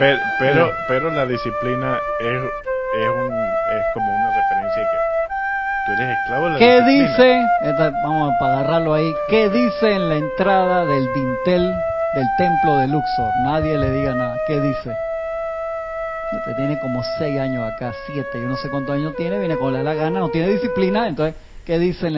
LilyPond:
\new Staff \with { instrumentName = "flute" } { \time 4/4 \tempo 4 = 91 g''4 e''4 d''2 | c''4 e''4 g''4 e''4 | g''2 f''8 e''8 f''8 e''8 | f''16 g''16 f''8 e''8 d''2 c''8~ |
c''4. e''4 g''4 fis''8~ | fis''8 dis''2 e''4.~ | e''2. cis''4~ | cis''4 b'4 ais'4 b'4 | }